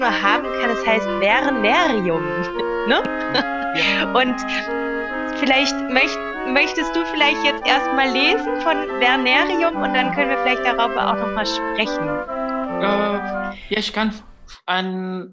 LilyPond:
<<
  \new Staff \with { instrumentName = "flute" } { \time 4/4 \tempo 4 = 142 c''8 d''8 dis''4 d''4 c''4~ | c''2 cis''4 dis''4 | f''4 dis''2.~ | dis''4 e''2 fis''4 |
gis''4 a''4 g''4 fis''4 | g''4 a''2 g''4 | f''4 e''4 d''4 c''4 | d''4 e''4 d''2 | }
  \new Staff \with { instrumentName = "oboe" } { \time 4/4 g'8 b'8 c''4 b'4 g'4~ | g'4 a'4 ais'4 gis'4~ | gis'4 ais'4 gis'2~ | gis'2 cis''4. b'8~ |
b'4 cis''4 d''4 a'4 | b'4 e''4 d''8 a'8 b'4 | d''4. c''8 b'4 a'4 | g'8 f'8 e'4 a'4 g'8 f'8 | }
  \new Staff \with { instrumentName = "clarinet" } { \time 4/4 dis'8 f'8 g'4. f'8 dis'4~ | dis'4 f'2 dis'4 | cis'2 c'4 cis'4 | dis'4 cis'4 gis'4 fis'4 |
e'2 d'8 e'8 fis'8 d'8~ | d'8 g'4. fis'4 d'4 | g'2. e'4 | d'4 c'2 b4 | }
  \new Staff \with { instrumentName = "bassoon" } { \time 4/4 dis'8 d'8 c'4 g4 c4~ | c4 f4 ais4 c'4 | cis'4 g4 gis4 ais4 | c'4 cis'2 dis'4 |
e'4 a4 b4 c'4 | b4 c'4 d'4 g4 | b4 c'4 g4 a4 | b4 c'4 f4 g4 | }
>>